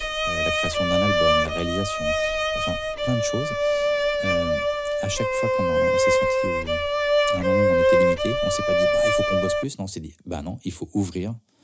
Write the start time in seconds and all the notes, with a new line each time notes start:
0.00 D#5
0.73 D5
1.48 D#5
2.97 D5
5.16 C5
6.66 D5
7.42 C5
8.17 D5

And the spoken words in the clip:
euh, la création d'un album, la réalisation, enfin plein de choses. Euh, à chaque fois qu'on on, s'est senti à un moment où on était limité, on s'est pas dit bah il faut qu'on bosse plus, non, on s'est dit bah non, il faut ouvrir,